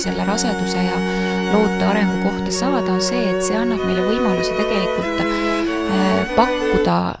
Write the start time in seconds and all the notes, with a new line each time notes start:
0.00 F#3 C#4 A#4 F#5
2.50 F#4 C#5
3.76 B3 B4 D#5
4.40 A3
5.02 G#3 E4 E5
5.65 A3 C#5 F#5
5.93 D4
6.11 C#4
6.26 B3 D4 B4
6.59 A4